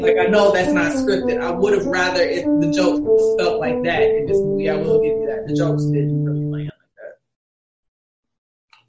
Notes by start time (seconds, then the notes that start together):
0.00 A3
0.64 D4
0.91 C4
1.20 B3
1.83 C#4
2.43 D4
3.05 A3
3.63 B3
3.95 A3
4.27 G3
4.86 A3
5.45 D3